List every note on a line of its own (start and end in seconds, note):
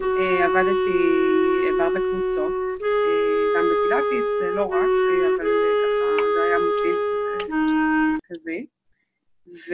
0.00 2.77 F#4
2.79 4.68 G#4
4.68 5.38 F#4
5.40 7.47 G#4
7.47 8.17 D#4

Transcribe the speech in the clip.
עבדתי בהרבה קבוצות, uh, גם בפילאטיס, לא רק, אבל ככה זה היה מוטיב מרכזי.